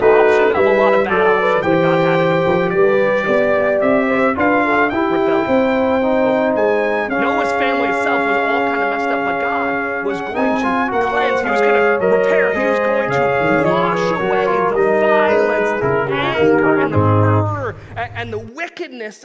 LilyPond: <<
  \new Staff \with { instrumentName = "trumpet" } { \time 4/4 \tempo 4 = 110 b'4 e''4 d''4 g''4~ | g''4 d''2 e''4 | f''4 g''2. | gis''4 f''2.~ |
f''2~ f''8 fis''8 gis''4 | fis''4 f''4 dis''2 | f''4 cis''2 dis''4 | b'4 ais'8 b'16 cis''16 ais'4 gis'4 | }
  \new Staff \with { instrumentName = "horn" } { \time 4/4 fis'4 b'4 a'8 b'8 c''4~ | c''4 b'4 d''4. c''8 | b'8 a'8 g'4 c''2~ | c''4 gis'2.~ |
gis'1 | ais'8 c''8 cis''2 c''4 | cis''4. b'8 ais'2~ | ais'8 gis'4 g'16 f'16 g'4 dis'4 | }
  \new Staff \with { instrumentName = "trombone" } { \time 4/4 dis'4 e'4 a'4 g'4~ | g'1 | f'4 e'2 dis'4~ | dis'4 cis'2.~ |
cis'2. dis'8 f'8 | fis'4 gis'4 ais'4 gis'4~ | gis'2 fis'8 f'8 dis'4~ | dis'4 e'8 cis'8 ais8 dis'16 cis'16 c'4 | }
  \new Staff \with { instrumentName = "tuba" } { \time 4/4 a4 g4 fis4 e4~ | e8 f8 g4 b4 c'4 | d'4 e'4 c'2 | gis4 cis'2.~ |
cis'2. c'4 | ais4 gis4 fis4 gis4 | cis8 dis8 f4 fis4 g4 | gis4 cis4 dis4 gis,4 | }
>>